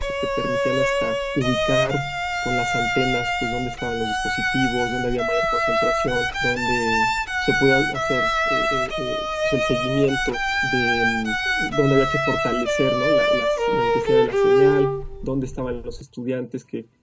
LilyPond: \new Staff \with { instrumentName = "violin" } { \time 4/4 \tempo 4 = 128 cis''2. dis''4 | f''1 | fis''2. e''4~ | e''4 fis''8 g''8 a''4. fis''8~ |
fis''4 e''2 dis''4~ | dis''4. fis''8 g''2 | fis''4 e''2 d''4~ | d''4 ais'4 a'8 g'4. | }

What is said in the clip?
Que te permitían hasta ubicar con las antenas, pues dónde estaban los dispositivos, dónde había mayor concentración, dónde se podía hacer eh, eh, eh, pues el seguimiento de mm, dónde había que fortalecer ¿no? la, intensidad de la señal, dónde estaban los estudiantes, que,